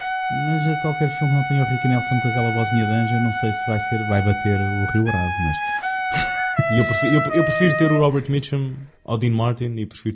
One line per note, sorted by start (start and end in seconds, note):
0.00 5.05 F#5
5.05 5.80 G#5
5.82 6.56 F#5
6.56 7.29 E5
7.29 8.04 D#5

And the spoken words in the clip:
Mas a qualquer filme que não tenha o Ricky Nelson com aquela vozinha de anjo, eu não sei se vai ser, vai bater o Rio Bravo, mas... E eu prefiro, eu, eu prefiro ter o Robert Mitchum ao Dean Martin e prefiro